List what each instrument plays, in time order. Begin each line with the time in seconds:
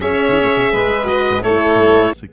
0.00 bassoon C#4, horn G#4, violin C#5, oboe E5
0.71 bassoon G#3, violin B4
1.04 horn F#4, oboe D#5
1.42 bassoon A3, horn E4, violin A4, oboe C#5